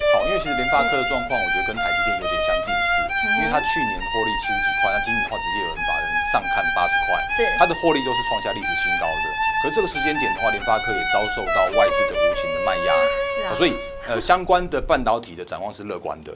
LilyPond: \new Staff \with { instrumentName = "violin" } { \time 4/4 \tempo 4 = 136 d''8 dis''8 f''2 g''4 | f''4 dis''4 f''4 g''4 | a''4 ais''4 g''4. gis''8 | ais''4 gis''4. g''4.~ |
g''8 gis''4 ais''2 g''8~ | g''8 a''2 g''8 a''8 g''8 | fis''2 e''8 d''8 cis''8 d''8 | cis''1 | }